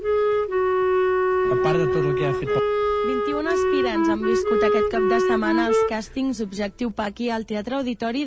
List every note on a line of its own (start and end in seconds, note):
0.00 0.48 G#4
0.48 2.43 F#4
2.43 3.42 G#4
3.43 3.91 F#4
3.91 4.15 E4
4.19 4.42 F#4
4.42 4.90 G#4
4.90 5.40 F#4
5.41 5.65 E4
5.65 5.90 A4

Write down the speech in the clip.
A part de tot el que ha fet 21 aspirants han viscut aquest cap de setmana els càstings Objectiu Paqui al Teatre Auditori